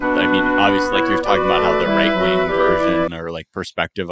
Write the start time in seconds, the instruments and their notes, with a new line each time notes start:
0.00 bassoon B2, clarinet D4, oboe F#4, flute B4
0.61 bassoon B3
0.90 clarinet E4, flute C#5
1.22 clarinet F#4, oboe B4, flute D5
1.56 bassoon A3
1.83 bassoon G3, clarinet E4, flute E5
2.13 bassoon F#3, clarinet F#4
2.47 bassoon E3, clarinet G4, flute D5
2.78 clarinet E4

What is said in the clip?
I mean, obviously, like you're talking about how the right wing version or like perspective